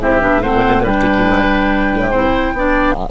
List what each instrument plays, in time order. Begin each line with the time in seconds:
0.00 bassoon C4, clarinet E4, oboe G4, flute E5
0.20 bassoon B3, clarinet D4
0.41 bassoon A3, clarinet C4, oboe C5, flute F#5
0.83 bassoon G3, clarinet D4, oboe B4, flute G5
2.10 bassoon C4, clarinet E4, oboe C5
2.53 bassoon B3, clarinet D4, oboe D5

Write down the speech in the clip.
way. They went in there thinking like, yo, uh,